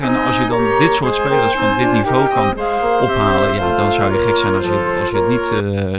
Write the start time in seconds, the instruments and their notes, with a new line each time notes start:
0.00 bassoon C4, clarinet D#4, oboe D#5, flute G#5
0.48 bassoon A#3, oboe C#5, flute A#5
0.54 clarinet G4
0.99 bassoon G#3, clarinet G#4, oboe C5, flute G#5
1.28 bassoon A#3, flute G5
1.53 bassoon C4, clarinet D#4, flute G#5
1.77 bassoon D4, clarinet F4
2.03 bassoon D#4, clarinet G4, oboe A#4, flute G5
2.29 bassoon C4, oboe D#5
2.54 bassoon G#3, clarinet G#4, oboe C5, flute F5
2.80 bassoon A#3
3.04 bassoon C4, clarinet G4, flute E5
3.57 bassoon A3, clarinet F4, flute F5
4.08 bassoon A#3, oboe A#4, flute C#5
4.59 bassoon F3, oboe A4, flute C5
5.12 bassoon A#3, oboe A#4, flute C#5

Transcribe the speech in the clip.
En als je dan dit soort spelers van dit niveau kan ophalen, ja, dan zou je gek zijn als je, als je het niet eh,